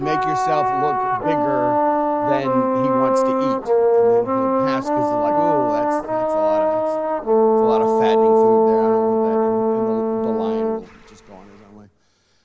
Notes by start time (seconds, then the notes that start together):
0.00 F#4
1.22 D4
2.41 C4
3.64 A#3
4.24 C4
4.83 D4
6.03 D#4
7.23 A3